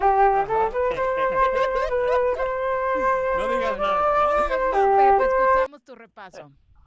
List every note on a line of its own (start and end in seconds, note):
0.00 0.46 G4
0.47 0.71 A4
0.72 0.95 B4
0.96 1.88 C5
1.88 2.36 B4
2.37 3.77 C5
3.77 4.48 D5
4.49 4.72 C5
4.72 5.18 G4
5.18 5.65 C5